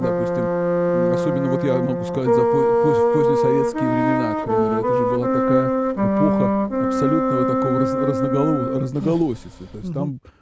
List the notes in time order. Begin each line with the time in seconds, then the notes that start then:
0.00 F3
2.25 A#3
3.73 D#4
4.46 A3
4.81 B3
5.21 C4
5.95 G3
6.69 C4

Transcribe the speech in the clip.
допустим, особенно вот я могу сказать за по- по- в позднесоветские времена, к примеру, это же была такая эпоха абсолютного такого раз- разноголо- разноголосицы. То есть там